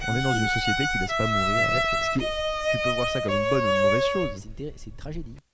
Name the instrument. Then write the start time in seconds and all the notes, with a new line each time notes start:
violin
0.00 F#5
1.08 E5
2.19 D#5
3.28 C#5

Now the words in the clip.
On est dans une société qui laisse pas mourir. Exactement. Ce qui est tu peux voir ça comme une bonne ou une mauvaise chose. C'est une, tragédie.